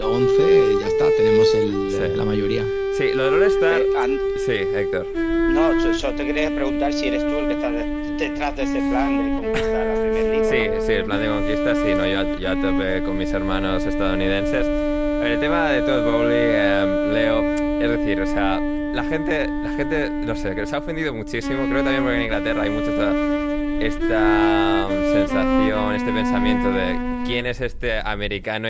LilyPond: \new Staff \with { instrumentName = "viola" } { \time 4/4 \tempo 4 = 70 g'4 a'4 g'2~ | g'2 e'4 d'4~ | d'2 cis'4 a4~ | a4 d'4. cis'8 d'4~ |
d'1~ | d'1~ | d'4 cis'4 d'2 | e'4 d'8 c'8 b2 | }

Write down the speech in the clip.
11, ya está, tenemos la mayoría. Sí, lo del All-Star. Eh, sí, Héctor. No, solo te quería preguntar si eres tú el que está detrás de ese plan de conquista de la Premier League. Sí, sí, el plan de conquista, sí, no, yo, yo a tope con mis hermanos estadounidenses. A ver, el tema de Todd Bowley, Leo, es decir, o sea, la gente, la gente, no sé, que se ha ofendido muchísimo. Creo también porque en Inglaterra hay mucho esta, esta sensación, este pensamiento de quién es este americano